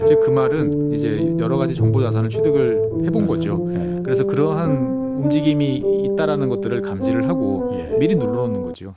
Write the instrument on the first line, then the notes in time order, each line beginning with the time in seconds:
tuba
0.00 A3
0.57 D3
1.15 E3
1.78 A2
2.32 A3
2.91 E3
3.51 F3
4.04 G3
4.64 C4
5.22 D4
5.81 G3
7.00 C4
7.58 B3
7.90 A3
8.17 B3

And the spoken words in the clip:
이제 그 말은 이제 여러 가지 정보 자산을 취득을 해본 거죠. 예. 그래서 그러한 움직임이 있다라는 것들을 감지를 하고 예. 미리 눌러놓는 거죠.